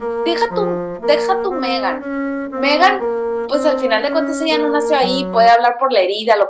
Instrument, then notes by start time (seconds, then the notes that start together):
bassoon
0.00 A#3
0.50 F3
1.01 A#3
1.49 C4
1.99 C#4
2.51 C4
2.99 A#3
3.50 C4
4.01 C#4
4.49 A#3
5.01 F#3